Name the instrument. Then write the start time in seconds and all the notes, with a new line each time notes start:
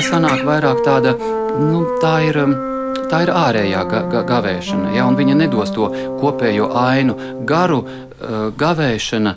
bassoon
0.00 C4
0.60 A#3
1.17 A3
1.75 B3
2.33 C4
3.51 F3
4.65 G3
5.77 C3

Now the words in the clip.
sanāk vairāk tāda, nu, tā ir tā ir ārējā ga ga gavēšana, ja, un viņa nedos to kopējo ainu. Garu uh, gavēšana